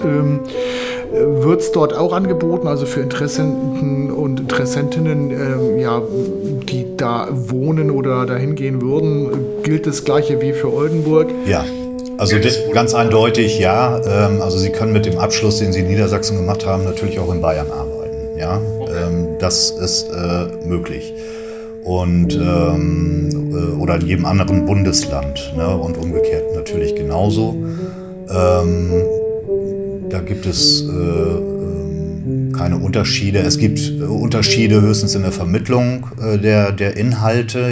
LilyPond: \new Staff \with { instrumentName = "tuba" } { \time 4/4 \tempo 4 = 54 c'8 b8 a4 b4 c'4 | b4 a8 g8 fis4 g4 | gis4 a4 b4 a4~ | a1~ |
a1 | d2 d'8 cis'8 b8 a8 | gis8 e8 fis8 gis8 a8 g8 fis8 d8 | g4 c4 d4 g4 | }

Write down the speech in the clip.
Ähm, Wird es dort auch angeboten, also für Interessenten und Interessentinnen, ähm, ja, die da wohnen oder dahin gehen würden, gilt das gleiche wie für Oldenburg? Ja. Also ganz eindeutig ja. Ähm, also Sie können mit dem Abschluss, den Sie in Niedersachsen gemacht haben, natürlich auch in Bayern arbeiten. Ja, okay. ähm, das ist äh, möglich. Und ähm, äh, oder in jedem anderen Bundesland ne? und umgekehrt natürlich genauso. Ähm, da gibt es äh, ähm, keine Unterschiede. Es gibt äh, Unterschiede höchstens in der Vermittlung äh, der, der Inhalte.